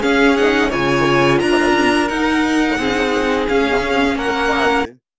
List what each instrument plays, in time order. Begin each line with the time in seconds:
0.00 viola C#4, cello C#4, violin G#4 F5
0.36 viola D#4, violin F#5
0.69 cello C#3, viola F4, violin C#5 G#5
1.39 cello D4, violin A#4 A#5
2.08 cello D#4, viola D#4, violin F#5
2.78 cello C4, violin G#4
3.48 viola C#4, cello C#4, violin F5
4.15 cello A#3, violin A#4 F#5